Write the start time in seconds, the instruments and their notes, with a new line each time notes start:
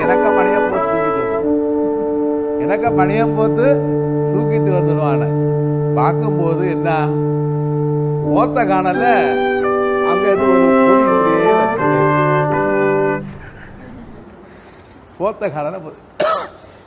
0.00 tuba B3, trombone D4, horn G#4, trumpet B4
0.71 tuba C#4, trombone E4, horn A4, trumpet E5
1.41 tuba D4, trombone D4, trumpet F#5
2.86 tuba D3
8.24 tuba D4
8.93 tuba B3, horn G4, trumpet G5
9.63 trumpet D5
10.34 tuba C4, trombone C4, trumpet E5
11.05 tuba F#3, horn A4, trumpet D5
11.43 trombone A3
11.77 tuba D3, trombone D4, horn G4, trumpet C5
12.15 horn F#4
12.48 tuba G3, horn G4, trumpet B4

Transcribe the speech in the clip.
எனக்கா மணியம் போத்து தூக்கிட்டு வந்துடுவான். எனக்கா மணியம் போத்து தூக்கிட்டு வந்துடுவான் பார்க்கும்போது என்ன? போத்த காணல. அங்கேருந்து ஒரு பொது இப்படியே வந்துட்டே போத்த காணல பொது.